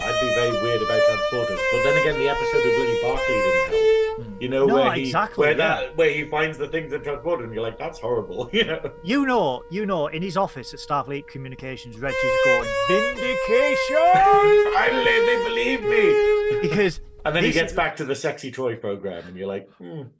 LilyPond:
\new Staff \with { instrumentName = "violin" } { \time 4/4 \tempo 4 = 114 dis''4 d''2 c''4 | ais'2 c''4 a'4 | ais'1~ | ais'1~ |
ais'1~ | ais'2. c''4 | cis''4 c''2 gis'4 | ais'2 gis'2 | }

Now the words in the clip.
I'd be very weird about transporters. But then again, the episode with Bloody Barclay didn't help. Hmm. You know No, where he exactly, where yeah. that where he finds the things in transporter, and you're like, that's horrible. You know. you know you know in his office at starfleet communications reg is going vindication Finally, they believe me. because And then he gets back to the sexy toy program, and you're like, hmm.